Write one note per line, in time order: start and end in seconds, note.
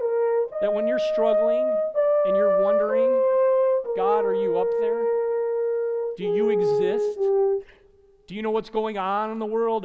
0.00 0.48 A#4
0.51 1.94 D#5
1.94 2.89 D5
2.89 3.84 C5
3.84 6.20 A#4
6.20 7.16 G#4
7.16 7.63 G4